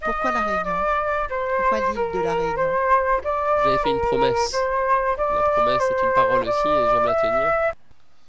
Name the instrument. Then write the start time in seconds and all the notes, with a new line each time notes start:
flute
0.01 D#5
0.64 D5
1.29 C5
1.95 A#4
2.56 C5
3.24 D5
3.83 A#4
4.52 C5
5.17 D5
5.79 C5
6.45 D5
7.07 E5